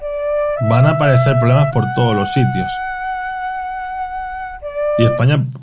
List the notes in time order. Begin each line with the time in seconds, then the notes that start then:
0.00 D5
0.56 E5
1.71 F#5
4.61 D5